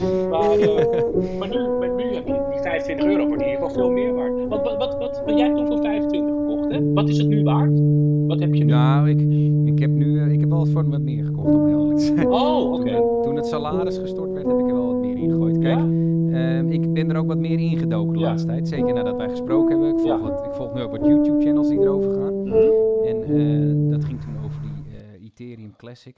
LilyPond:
\new Staff \with { instrumentName = "tuba" } { \time 4/4 \tempo 4 = 80 fis8 gis8 ais8 fis8 b4 cis'4 | d'8 cis'8 b4 cis'4 d'4~ | d'4 d2.~ | d2.~ d16 d'8.~ |
d'16 b4 ais4 fis4 b8.~ | b16 e2.~ e8.~ | e4 b4 e'4 cis'4 | d'4 g4 a4 d4 | }